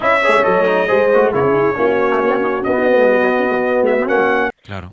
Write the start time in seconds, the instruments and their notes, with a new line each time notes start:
0.00 tuba C#4, trombone E4, horn D#5, trumpet E5
0.21 trombone G#4, horn C#5
0.42 tuba F#3, trombone A4, trumpet D#5
0.65 trombone D#4
0.87 tuba G#3, trombone G#4, horn C5
1.13 trombone F#4
1.32 tuba C#3, trombone E4, horn G#4, trumpet C#5
1.74 tuba A#3, trombone C#4, horn F#4
2.63 tuba B3, trombone B3, trumpet D#5
3.85 trumpet E5
4.07 tuba A#3, trombone C#4, trumpet F#5